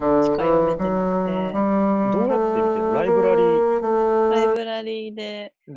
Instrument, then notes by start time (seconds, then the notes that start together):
bassoon
0.00 D3
0.37 E3
0.78 F#3
1.52 G3
2.28 A3
3.05 A#3
3.81 A3